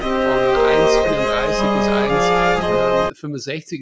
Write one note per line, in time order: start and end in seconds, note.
0.00 0.53 C4
0.00 1.04 G4
0.00 2.05 C5
0.00 2.07 D#5
0.54 1.04 A#3
1.04 1.55 G#3
1.04 3.10 G#4
1.56 2.08 G3
2.05 3.10 F3
2.05 2.56 D5
2.05 2.60 F5
2.60 3.10 C5
2.60 3.10 D#5